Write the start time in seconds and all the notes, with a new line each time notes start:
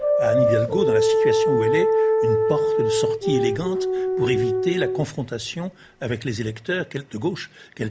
0.00 D5
0.69 A4
3.21 G4
3.61 F#4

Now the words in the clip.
à Anne Hidalgo, dans la situation où elle est, une porte de sortie élégante pour éviter la confrontation avec les électeurs de gauche qu'elle